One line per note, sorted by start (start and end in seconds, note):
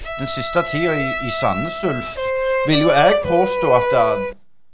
0.04 2.16 E5
2.16 2.70 C5
2.71 3.23 D5
3.23 4.31 B4